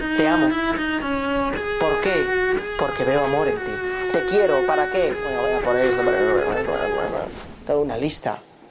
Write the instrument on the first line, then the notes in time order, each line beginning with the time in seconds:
cello
0.00 D#4
0.50 E4
0.77 D#4
1.01 C#4
1.56 G#4
2.04 F#4
2.58 G#4
3.56 F#4
5.12 G#4
5.65 F#4
6.38 G#4
6.52 A4
6.65 G#4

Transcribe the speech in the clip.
Te amo. ¿Por qué? Porque veo amor en ti. Te quiero. ¿Para qué? Bueno, voy a por esto. Toda una lista.